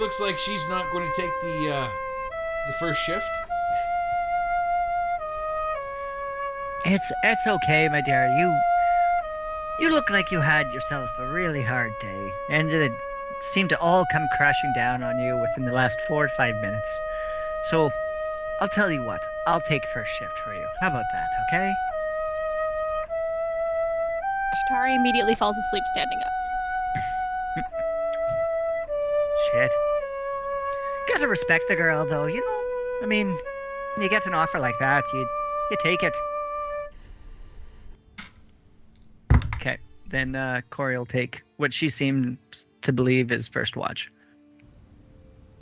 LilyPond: \new Staff \with { instrumentName = "flute" } { \time 4/4 \tempo 4 = 52 c''2 e''4 f''4~ | f''8 dis''8 cis''4 fis''4 f''4 | dis''2 cis''2 | fis''4 e''8 dis''2~ dis''8~ |
dis''2 fis''4 dis''4 | e''4 g''4 fis''2 | e''4 d''4 cis''4 b'4~ | b'4 cis''4 d''2 | }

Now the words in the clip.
looks like she's not going to take the uh, the first shift. It's it's okay, my dear. You you look like you had yourself a really hard day, and it seemed to all come crashing down on you within the last four or five minutes. So, I'll tell you what. I'll take first shift for you. How about that? Okay? Shatari immediately falls asleep standing up. Shit. Gotta respect the girl, though. You know. I mean, you get an offer like that, you you take it. Okay, then uh, Corey will take what she seems to believe is first watch.